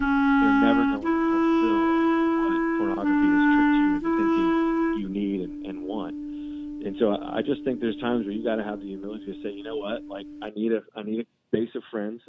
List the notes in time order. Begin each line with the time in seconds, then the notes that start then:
0.00 C#4
1.02 E4
3.00 D4
4.00 E4
5.00 D4